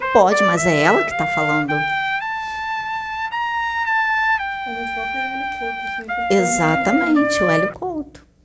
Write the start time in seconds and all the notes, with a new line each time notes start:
0.00 C5
0.30 D5
0.56 E5
1.11 F5
1.67 G5
2.20 A5
3.31 A#5
3.86 A5
4.38 G5
6.08 F5
7.15 D5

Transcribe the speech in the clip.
Pode, mas é ela que está falando. Como o próprio Hélio Couto sempre Exatamente, o Hélio Couto.